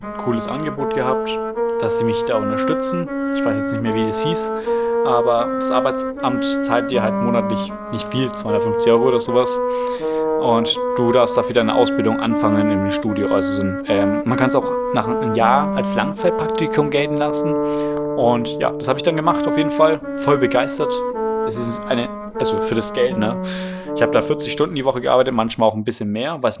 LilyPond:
\new Staff \with { instrumentName = "bassoon" } { \time 4/4 \tempo 4 = 78 gis4 a4 ais4 c'4 | cis'4 a4 ais4 c'4 | cis'4 g4 gis4 ais4 | b4 dis4 b4 cis'4 |
d'4 cis'4 d'8 cis'8 b8 a8 | g4 a4 d2~ | d4 d'4 cis'4 b8 a8 | gis4 a8 gis8 fis4 d4 | }